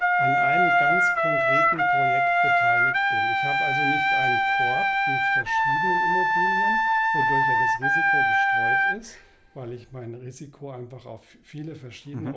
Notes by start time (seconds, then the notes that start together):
0.00 F5
1.16 E5
1.78 F5
2.94 G5
5.45 A5
7.81 G5